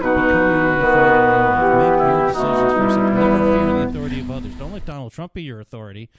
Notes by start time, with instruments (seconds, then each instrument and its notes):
0.00 bassoon B2, clarinet D#4, oboe F#4, flute B4
0.78 bassoon D#3, clarinet B3
1.55 bassoon E3, flute G4
1.97 oboe E4
2.32 bassoon B2, clarinet A3, oboe D#4, flute F#4
2.73 clarinet G3, flute E4
3.13 bassoon E2, oboe B3